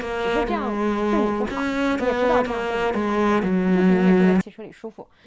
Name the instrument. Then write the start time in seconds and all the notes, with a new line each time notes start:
cello
0.00 A#3
0.47 G#3
1.50 C#4
1.99 B3
2.45 A#3
2.94 G#3
3.42 F#3